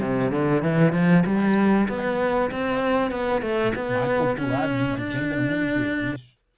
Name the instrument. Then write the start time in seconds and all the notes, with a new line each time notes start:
cello
0.00 C3
0.31 D3
0.62 E3
0.92 F3
1.25 G3
1.88 B3
2.51 C4
3.11 B3
3.42 A3
3.75 B3
4.37 C#4
4.98 D4